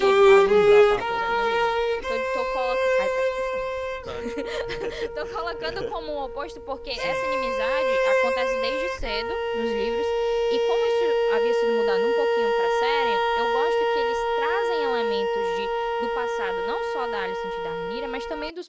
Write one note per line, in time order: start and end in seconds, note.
0.00 0.48 G4
0.48 0.98 G#4
1.00 2.00 A#4
2.03 4.03 C5
4.03 6.97 A#4
6.97 8.97 C5
9.03 18.50 A#4